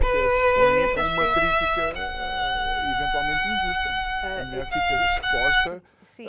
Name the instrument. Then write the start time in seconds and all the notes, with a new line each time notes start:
violin
0.02 B4
0.96 E5
1.95 F#5
4.70 F5
5.23 F#5